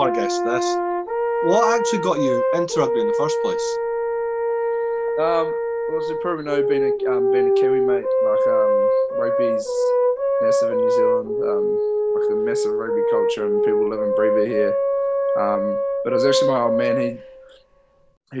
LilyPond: \new Staff \with { instrumentName = "horn" } { \time 4/4 \tempo 4 = 112 f'2 ais'2 | c''4 ais'2.~ | ais'1 | gis'4 g'2 c''4~ |
c''4 cis''4 b'4 cis''4 | b'4 gis'2. | ais'4 gis'4 c''4 cis''4~ | cis''2 c''4 cis''4 | }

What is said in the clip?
our guests this. What actually got you into rugby in the first place? Um, well, as you probably know, being a um, being a Kiwi mate, like um, rugby's massive in New Zealand. Um, like a massive rugby culture, and people live and breathe it here. Um, but it was actually my old man. He he